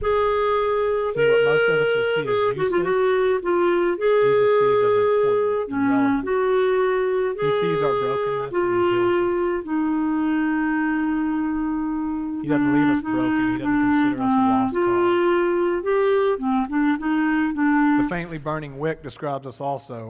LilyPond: \new Staff \with { instrumentName = "clarinet" } { \time 4/4 \tempo 4 = 106 gis'2 ais'2 | gis'8 fis'16 f'16 fis'4 f'4 gis'4~ | gis'2 cis'4 fis'4~ | fis'4 gis'2 f'4~ |
f'4 dis'2.~ | dis'2 d'4 dis'4 | d'4 c'4 f'2 | g'4 c'8 d'8 dis'4 d'4 | }